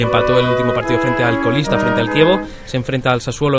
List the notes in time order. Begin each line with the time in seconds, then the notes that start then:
0.00 B3 F#4 B4 D5
0.40 D#5
0.79 E4 G#4 B4
1.21 C#4 C#5
1.63 G3 D#4 A#4 D#5
2.05 G#3 G#4 B4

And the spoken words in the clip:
empató el último partido frente al colista, frente al Kievo. Se enfrenta al Sassuolo